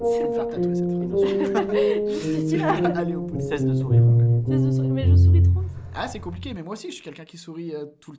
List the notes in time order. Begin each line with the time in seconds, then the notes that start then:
0.00 A#3
0.55 F3
1.11 G3
1.67 G#3
2.19 D#3
2.76 F3
3.33 C#3
3.58 C3
3.89 A#2
4.46 C3
5.00 F2